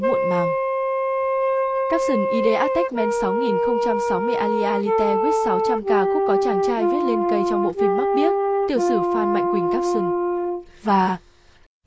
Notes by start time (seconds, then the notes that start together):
0.00 C5
2.93 A#4
4.83 A4
5.82 G4
6.74 F4
7.73 G4
8.71 F4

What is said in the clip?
muộn màng. Capson ID men 6060 alia Alite with 600 ca khúc có chàng trai viết lên cây trong bộ phim Mắc Biếc, tiểu sử Phan Mạnh Quỳnh Capson. Và